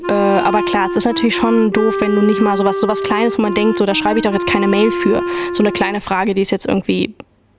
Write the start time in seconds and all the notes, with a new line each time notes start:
0.00 F4
1.06 E4
1.29 F4
1.70 G4
3.40 F4
3.85 D#4
4.27 F4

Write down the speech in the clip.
Äh, aber klar, es ist natürlich schon doof, wenn du nicht mal sowas, sowas Kleines, wo man denkt, so da schreibe ich doch jetzt keine Mail für. So eine kleine Frage, die ist jetzt irgendwie,